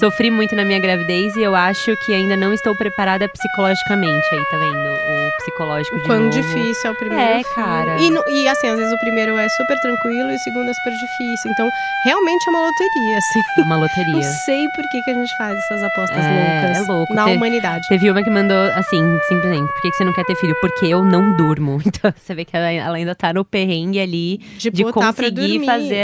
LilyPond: \new Staff \with { instrumentName = "trumpet" } { \time 4/4 \tempo 4 = 89 dis''2 cis''2~ | cis''4 fis''4 dis''8 cis''8 dis''4 | b'2. cis''4 | d''4 e''2 fis''4~ |
fis''4 g''4 ais''4 a''4 | g''4 fis''2 e''4 | g''4 fis''2 e''4 | d''4 cis''4 b'4 a'4 | }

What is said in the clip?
Sofri muito na minha gravidez e eu acho que ainda não estou preparada psicologicamente. Aí, tá vendo? O psicológico O de quão novo. difícil é o primeiro É, filho. cara. E, e, assim, às vezes o primeiro é super tranquilo e o segundo é super difícil. Então, realmente é uma loteria, assim. É uma loteria. Não sei por que, que a gente faz essas apostas É, loucas é louco. na Te- humanidade. Teve uma que mandou assim, simplesmente, por que que você não quer ter filho? Porque eu não durmo. Então, você vê que ela, ela ainda tá no perrengue ali De, de conseguir fazer